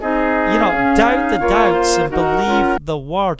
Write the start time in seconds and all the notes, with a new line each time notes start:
0.00 C4 D#4 G#4 D#5
0.68 C#4 F5
1.06 D#4
1.39 A#3 F4 C#5
1.73 C5
2.08 D#4 F#4 A#4 F#5
2.45 C#4 F4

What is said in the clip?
You know, doubt the doubts and believe the word.